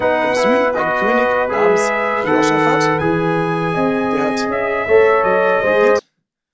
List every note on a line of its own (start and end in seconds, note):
0.00 1.50 B3
0.00 0.37 D#4
0.00 3.74 B4
0.00 0.74 F#5
0.37 0.74 E4
0.74 1.49 F#4
0.74 1.49 D#5
1.49 2.23 G#3
1.49 2.24 G#4
1.49 2.24 E5
2.23 2.98 D#3
2.23 3.00 A4
2.23 2.99 F#5
2.99 3.75 E3
2.99 4.88 G#4
2.99 4.49 G#5
3.74 4.48 C4
3.74 4.86 D#5
4.48 4.85 C#4
4.48 5.23 E5
4.87 5.23 A3
4.87 5.63 A4
4.87 5.62 C#5
5.23 5.61 F#3
5.23 5.98 D#5
5.62 5.99 G#3
5.62 5.99 G#4
5.62 5.99 C5